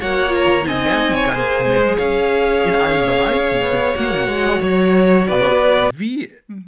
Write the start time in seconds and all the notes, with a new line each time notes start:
0.00 A#3 F#4 C#5 F#5
0.28 F4
0.34 A#5
0.65 C4 D#4 D#5 G#5
1.14 C#5
1.32 A#3 G#4 C5
1.64 G#3
1.96 C#4 C#5 F5
3.61 B3
3.94 A#3 F#4 F#5
4.27 G#3
4.61 F#3 C#5
5.27 B3 B4 D5